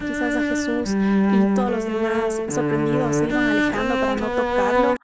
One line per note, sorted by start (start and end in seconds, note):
0.00 0.83 D4
0.84 1.67 G3
1.67 2.48 A3
2.48 3.30 D3
3.30 3.71 D4
3.76 4.17 C4
4.19 4.97 B3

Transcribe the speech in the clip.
quizás a Jesús y todos los demás sorprendidos se iban alejando para no tocarlo.